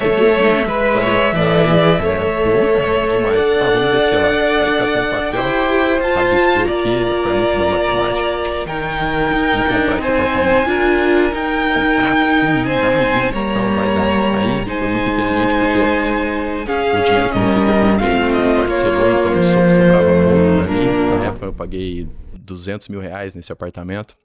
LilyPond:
<<
  \new Staff \with { instrumentName = "violin" } { \time 4/4 \tempo 4 = 90 e''1~ | e''4 fis''2. | g''4 a''4 ais''2~ | ais''4 g''2 gis''4~ |
gis''4 g''2 gis''4 | ais''2 gis''2~ | gis''4 f''4 dis''4 f''8 dis''8 | cis''4 c''2 ais'4 | }
  \new Staff \with { instrumentName = "violin" } { \time 4/4 cis''4 b'8 cis''8 d''4 cis''4~ | cis''4 d''2. | c''2 d''2~ | d''4 ais'2 c''4 |
ais'2. c''4 | cis''2 c''2~ | c''4 gis'4 ais'4 f'4~ | f'2~ f'8 dis'8 d'4 | }
  \new Staff \with { instrumentName = "viola" } { \time 4/4 a'4 b'4 a'8 gis'8 a'4~ | a'1 | g'4 f'2.~ | f'4 dis'2. |
f'4 dis'2. | ais2 dis'2~ | dis'4 cis'2 c'4 | ais2 a4 ais4 | }
  \new Staff \with { instrumentName = "cello" } { \time 4/4 a4 gis4 e4 a4~ | a4 d'2. | e'4 f'4 ais2~ | ais4 dis4 dis'8 d'8 c'4 |
d'4 dis'2 c'4 | g2 gis2~ | gis4 cis'4 g4 a4 | ais4 f4 f,4 ais,4 | }
>>